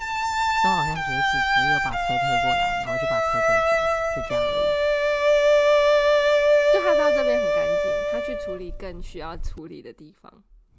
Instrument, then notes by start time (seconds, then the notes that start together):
violin
0.00 A5
0.95 G5
1.92 F5
2.86 E5
4.29 D5